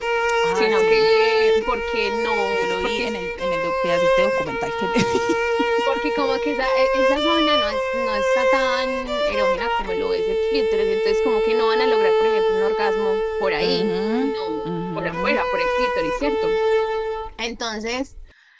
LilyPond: \new Staff \with { instrumentName = "violin" } { \time 4/4 \tempo 4 = 111 ais'4 a'2 ais'4~ | ais'2~ ais'16 c''4.~ c''16~ | c''16 ais'2.~ ais'8.~ | ais'16 c''4 d''4 c''4.~ c''16~ |
c''8. d''8 c''8 ais'8 a'4.~ a'16~ | a'1~ | a'1 | b'2 a'2 | }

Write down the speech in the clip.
Ah, sino que porque no. Yo lo vi en el, en el pedacito documental que me vi. Porque como que esa, e, esa zona no, es, no está tan erógena como lo es el clítoris, entonces como que no van a lograr, por ejemplo, un orgasmo por ahí, sino por afuera, por el clítoris, ¿cierto? Entonces,